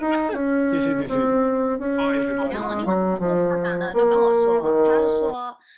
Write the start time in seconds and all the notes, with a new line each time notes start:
0.00 D#4
0.32 C#4
1.08 C4
1.78 C#4
2.52 G#3
2.85 F#3
3.19 F3
3.93 A#3
4.61 D#3